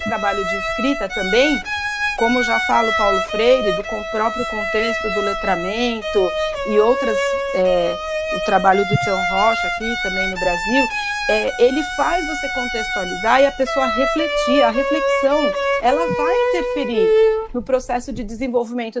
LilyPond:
\new Staff \with { instrumentName = "violin" } { \time 4/4 \tempo 4 = 110 e''2 fis''4 gis''4 | fis''4 e''4 dis''4 e''4~ | e''2. dis''4 | cis''2 dis''2 |
f''2 fis''4 a''4 | gis''4 fis''2.~ | fis''4 e''4 d''4 cis''4 | d''8 cis''8 b'2 a'4 | }